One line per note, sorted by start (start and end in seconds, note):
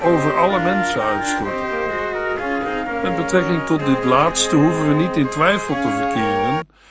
0.00 0.47 C4
0.00 0.47 G4
0.00 0.49 C5
0.00 0.50 D#5
0.47 0.95 D4
0.47 0.95 F4
0.47 1.44 A#4
0.47 0.97 F5
0.97 1.18 D#4
0.97 1.21 D#4
0.97 1.44 G5
1.18 1.45 D4
1.18 1.42 F4
1.42 1.69 C4
1.42 1.89 G4
1.42 2.14 C5
1.42 2.38 D#5
1.69 1.87 A#3
1.87 2.35 G#3
1.87 2.37 F#4
2.14 2.37 A#4
2.37 2.63 C#4
2.37 2.62 F4
2.37 2.84 G#4
2.37 3.32 F5
2.63 2.87 C4
2.63 2.86 D#4
2.86 3.09 A#3
2.86 3.80 C#4
2.86 3.78 A#4
3.09 3.32 G#3
3.32 3.79 F#3
3.32 5.69 D#5
3.78 5.69 G#3
3.78 4.03 C4
3.78 5.20 G#4
4.03 4.26 C#4
4.30 5.21 C4
5.21 6.16 G#4
5.21 5.70 C5
5.69 6.17 C#4
5.69 6.62 C#5
5.69 6.14 F5
6.14 6.62 A#3
6.14 6.62 A#4
6.14 6.61 G5